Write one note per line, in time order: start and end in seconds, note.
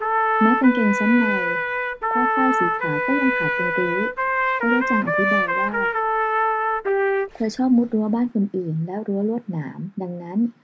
0.00 0.63 A4
0.63 1.98 B4
2.01 2.80 A4
2.80 4.15 B4
4.17 4.60 C5
4.60 4.80 A#4
4.80 5.03 C5
5.06 5.47 D5
5.47 5.70 C5
5.73 5.93 A#4
5.93 6.84 A4
6.85 7.30 G4